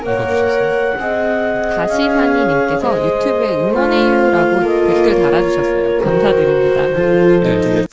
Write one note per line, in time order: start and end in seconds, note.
0.00 0.95 A#3
0.00 0.92 A#4
0.00 0.97 C#5
0.00 1.88 F#5
0.95 1.88 C4
0.95 3.74 G#4
0.95 2.35 D#5
1.88 2.80 C#4
1.88 2.79 F5
2.35 2.81 C#5
2.79 3.71 G#3
2.79 4.62 C5
2.79 3.72 D#5
3.71 4.61 A3
3.71 6.04 F4
3.71 4.66 F5
4.61 6.00 A#3
4.61 5.08 A4
4.61 5.10 D#5
5.10 6.95 A#4
5.10 6.02 C#5
6.02 6.95 D#3
6.02 6.96 F#4
6.02 7.86 C5
6.95 7.86 F3
6.95 7.42 F4
6.95 7.86 A4
7.43 7.86 D#4